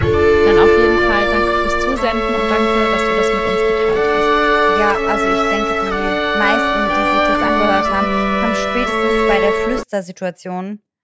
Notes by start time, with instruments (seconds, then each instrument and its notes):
0.00 double bass D4, viola F4 A4, oboe D5
0.97 double bass A#3, viola D5
1.95 double bass A3, viola A4 C#5, oboe E5
3.93 double bass D4, viola D5, oboe F#5
4.93 double bass C#4, viola E5, oboe E5
5.90 double bass D4, viola D5, oboe F#5
6.37 double bass C#4
6.86 double bass B3, viola D4, oboe G5
7.38 double bass A3, oboe F#5
7.84 double bass G3, viola B4, oboe E5
8.84 double bass A3, viola A4 C#5